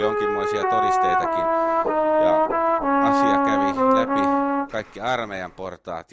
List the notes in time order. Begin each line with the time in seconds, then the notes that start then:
0.00 G#4
0.62 F#4
1.23 E4
1.87 D#4
2.51 E4
2.81 C#4
3.74 C4
4.06 C#4